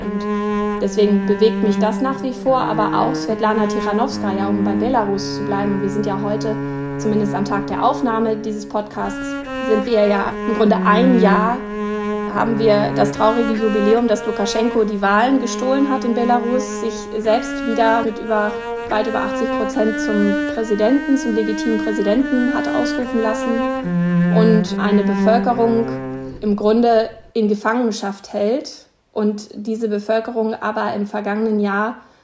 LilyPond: \new Staff \with { instrumentName = "cello" } { \time 4/4 \tempo 4 = 73 gis4 g2 dis4 | gis4 gis,4 cis2~ | cis2. cis'8 c'8 | ais8 gis8 fis4 gis4 cis4 |
cis'8 c'8 ais4 gis2~ | gis4 cis'4 ais4 c'4 | d'4 dis'2 d'4 | c'4 f4 g4 c4 | }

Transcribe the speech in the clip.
Und deswegen bewegt mich das nach wie vor, aber auch Svetlana Tichanowskaja, um bei Belarus zu bleiben. Und wir sind ja heute zumindest am Tag der Aufnahme dieses Podcasts, sind wir ja im Grunde ein Jahr haben wir das traurige Jubiläum, dass Lukaschenko die Wahlen gestohlen hat in Belarus, sich selbst wieder mit über weit über 80 Prozent zum Präsidenten, zum legitimen Präsidenten hat ausrufen lassen und eine Bevölkerung im Grunde in Gefangenschaft hält und diese Bevölkerung aber im vergangenen Jahr